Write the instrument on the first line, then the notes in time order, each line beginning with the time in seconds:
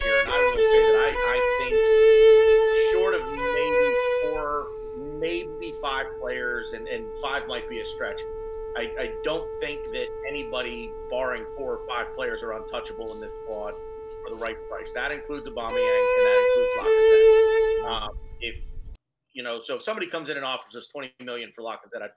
violin
0.00 C#5
0.29 B4
0.56 A4
1.14 B4
1.69 A4
3.36 B4
4.46 A4
15.69 B4
16.82 A4